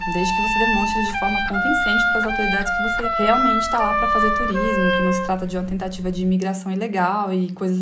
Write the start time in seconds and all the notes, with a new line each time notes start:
0.00 A5
1.13 G5
1.53 F5
2.27 G5
2.64 F5
3.02 E5
3.78 D5
4.53 C5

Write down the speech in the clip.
Desde que você demonstre de forma convincente para as autoridades que você realmente está lá para fazer turismo, que não se trata de uma tentativa de imigração ilegal e coisas